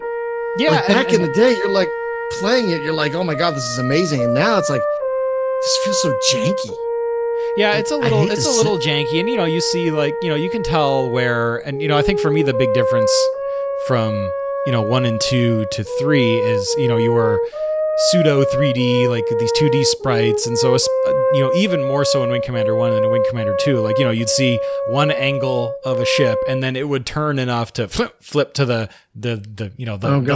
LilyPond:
\new Staff \with { instrumentName = "horn" } { \time 4/4 \tempo 4 = 72 ais'1 | dis''4 d''4 c''2 | ais'1~ | ais'2 gis'4 c''4 |
cis''2. b'4 | ais'4 dis''4 cis''8 b'8 ais'4 | gis'8 ais'8 c''4 cis''4 c''4 | cis''8 c''8 cis''2 c''4 | }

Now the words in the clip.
yeah. like and- back in the day, you're like playing it, you're like, oh my god, this is amazing. And now it's like, this feels so janky. Yeah, it's a little it's a little janky and you know, you see like, you know, you can tell where and you know, I think for me the big difference from, you know, 1 and 2 to 3 is, you know, you were pseudo 3D like these 2D sprites. And so uh, you know, even more so in Wing Commander 1 than in Wing Commander 2, like, you know, you'd see one angle of a ship and then it would turn enough to flip flip to the the the, you know, the, Oh, the